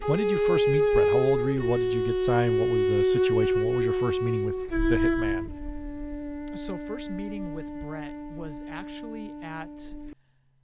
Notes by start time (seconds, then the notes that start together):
0.01 G#4
1.57 F#4
4.70 E4
5.46 D4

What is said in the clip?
When did you first meet Bret? How old were you? What did you get signed? What was the situation? What was your first meeting with the Hitman? So first meeting with Bret was actually at